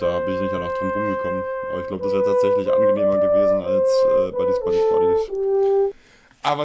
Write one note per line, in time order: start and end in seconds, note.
0.00 1.98 C5
1.99 2.65 B4
2.65 2.96 C5
2.96 3.62 D5
3.63 4.29 C5
4.32 4.61 B4
4.61 5.27 A4
5.28 5.92 G4